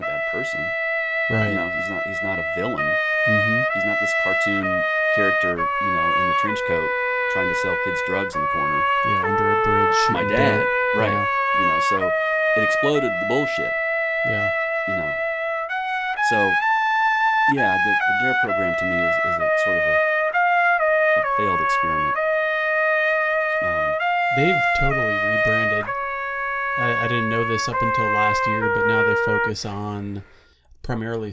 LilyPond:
\new Staff \with { instrumentName = "trumpet" } { \time 4/4 \tempo 4 = 65 e''2. dis''4 | e''4 dis''4 cis''4 b'4~ | b'4 cis''4 a'4 b'4 | cis''4 dis''4 e''2~ |
e''4 fis''8 gis''8 a''4 gis''8 fis''8 | e''4 dis''4 f''8 dis''8 cis''4 | dis''2 f''4 dis''4 | cis''2 c''4 ais'4 | }